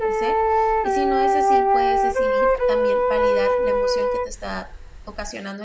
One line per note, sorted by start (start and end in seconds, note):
0.00 0.84 A4
0.84 2.13 G4
2.14 2.57 C5
2.58 4.30 B4